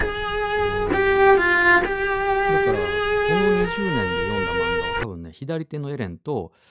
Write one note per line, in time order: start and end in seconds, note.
0.00 0.90 G#4
0.93 1.37 G4
1.37 1.82 F4
1.84 2.74 G4
2.74 3.64 G#4
3.64 5.00 A#4